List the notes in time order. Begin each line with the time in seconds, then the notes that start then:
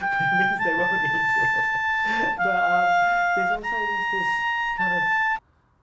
0.00 G5
0.58 A5
2.37 F5
3.62 A#5
4.77 A5